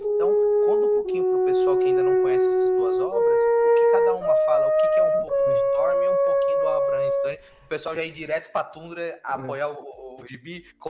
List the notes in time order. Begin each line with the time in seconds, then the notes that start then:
0.00 G#4
1.04 F#4
3.11 A#4
4.21 D#5
5.28 C#5